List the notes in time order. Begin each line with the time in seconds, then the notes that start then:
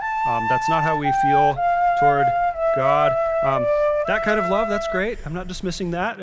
0.00 A5
1.03 G5
1.55 F5
2.53 E5
3.54 D5
4.04 E5